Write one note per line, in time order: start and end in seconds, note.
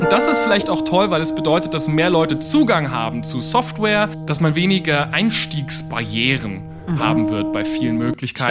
0.00 0.58 A#3
0.00 0.58 D4
0.00 8.14 A#4
0.00 0.55 F5
0.55 8.14 D#4
0.55 2.34 D#4
0.55 8.13 G5
2.34 6.99 D#3
6.99 8.14 D#4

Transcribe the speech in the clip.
Und das ist vielleicht auch toll, weil es bedeutet, dass mehr Leute Zugang haben zu Software, dass man weniger Einstiegsbarrieren haben wird bei vielen Möglichkeiten.